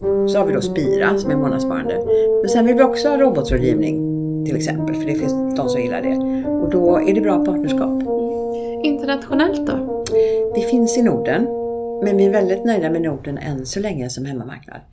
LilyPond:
\new Staff \with { instrumentName = "tuba" } { \time 4/4 \tempo 4 = 147 g4. fis8 g4 c'4~ | c'8 ais8 a4 ais2~ | ais8. dis2. dis'16~ | dis'8. c'4 b4 c'4 d'16~ |
d'8. dis'4 d'4 c'4 ais16~ | ais2~ ais8. dis'8 d'8 c'16~ | c'16 ais8 a4 ais2~ ais16~ | ais1 | }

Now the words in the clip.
så har vi då Spira som är månadssparande. Men sen vill vi också ha robotrådgivning till exempel, för det finns de som gillar det. Och då är det bra partnerskap. Mm. Internationellt då? Vi finns i Norden. Men vi är väldigt nöjda med Norden än så länge som hemmamarknad.